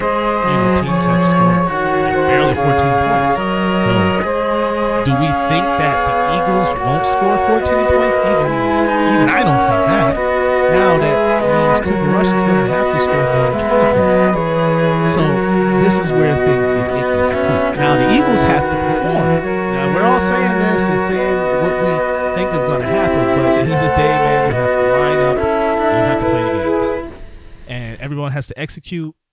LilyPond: <<
  \new Staff \with { instrumentName = "flute" } { \time 4/4 \tempo 4 = 71 dis''4 cis''4 fis''4 f''4 | dis''2 f''2 | fis''4 dis''4 gis''4 fis''8 e''8 | dis''4 e''8 dis''8 cis''4 dis''4 |
e''8 dis''8 cis''2 dis''4~ | dis''8 e''8 fis''2 cis''4~ | cis''4 dis''2 e''4 | fis''4 dis''4 e''4 b'4 | }
  \new Staff \with { instrumentName = "saxophone" } { \time 4/4 c''4 cis''4. c''8 cis''4~ | cis''4 c''4 cis''2~ | cis''4 b'2 cis''4 | b'2 ais'4 b'4~ |
b'2 ais'4 fis'4~ | fis'4 b'2 ais'4~ | ais'4 b'2 g'4 | c''4 b'4 a'4. gis'8 | }
  \new Staff \with { instrumentName = "cello" } { \time 4/4 gis'2 fis'4 gis'4 | ais'4 gis'2. | fis'2 e'8 dis'8 cis'4 | fis'4 gis'8 b8 fis'2 |
b4 gis'4 fis'2 | b8 cis'8 dis'8 e'8 fis'2~ | fis'2. e'4 | a'4 fis'4 e'2 | }
  \new Staff \with { instrumentName = "cello" } { \time 4/4 gis8 fis8 f4 dis4 cis4 | fis4 gis4 cis'4 b4 | ais4 b8 ais8 gis4 ais4 | b4 gis4 fis4 b8 ais8 |
gis8 fis8 e4 fis4 b,4 | b4 b,8 cis8 dis8 e8 fis4~ | fis4 b2 c'4 | a4 b4 cis'8 d'8 e'4 | }
>>